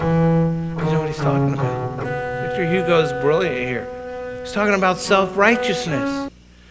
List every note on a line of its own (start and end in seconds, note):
0.00 0.80 E3
0.82 1.21 D#3
1.21 1.60 C#3
1.60 2.01 B2
2.03 5.06 B3
5.06 5.46 F#3
5.47 5.88 B3
5.89 6.28 C#4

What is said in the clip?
You know what he's talking about? Victor Hugo is brilliant here. He's talking about self righteousness.